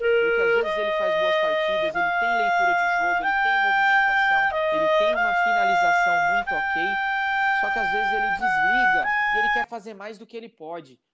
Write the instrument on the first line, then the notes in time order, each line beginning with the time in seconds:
clarinet
0.00 A#4
0.62 D#5
1.93 F5
3.22 G5
4.51 D#5
5.14 F5
6.45 G5
8.40 F#5
9.03 G#5